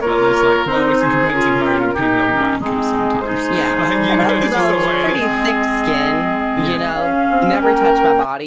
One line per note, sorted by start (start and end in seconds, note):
0.00 0.65 A#3
0.00 0.68 F4
0.00 0.98 A#4
0.00 0.65 C#5
0.65 1.29 C4
0.65 1.33 D#4
0.65 1.30 C5
0.99 1.64 G#4
1.29 1.94 C#4
1.29 1.96 F4
1.29 2.60 A#4
1.65 1.79 G4
1.79 1.93 F4
1.93 2.28 D#4
1.93 2.60 D#4
1.93 2.58 G4
2.33 2.61 C#4
2.60 3.89 G#3
2.60 3.23 C4
2.60 3.24 D#4
2.60 3.20 G#4
3.20 4.52 D#4
3.20 7.60 G#4
3.20 4.49 C5
3.90 4.54 G3
4.52 5.18 F3
4.52 5.18 F4
4.52 5.17 C#5
5.18 6.93 G#3
5.18 6.96 C4
5.18 6.93 D#5
6.93 7.26 C#4
6.93 8.25 C#4
6.93 7.57 F5
7.30 7.61 C4
7.60 8.25 A#3
7.60 8.25 A#4
7.60 8.25 G5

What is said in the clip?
But it's like, well, it's a competitive mode, and people are wankers sometimes. Yeah, like you and know, I've it's just the way pretty it is. thick skin. Yeah. You know, never touch my body.